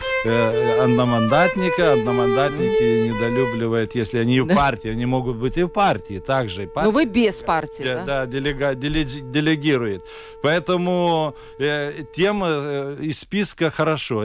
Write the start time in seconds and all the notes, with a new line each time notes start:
0.01 C5
0.28 B4
0.51 A4
1.05 D5
1.29 C5
1.55 B4
1.81 A4
2.06 G4
2.57 A4
3.10 B4
3.61 A4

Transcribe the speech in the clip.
э, одномандатника, одномандатники mm. недолюбливают, если они в партии, они могут быть и в партии также. Но вы без партии партии, да? Да, делега, делегирует. Поэтому э, тема э, из списка хорошо.